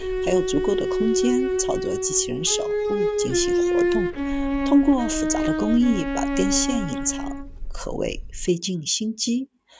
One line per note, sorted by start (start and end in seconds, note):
0.00 2.46 F#4
2.46 3.30 G#4
3.30 4.13 F4
4.14 4.97 C#4
4.97 5.80 D#4
5.80 7.47 C#4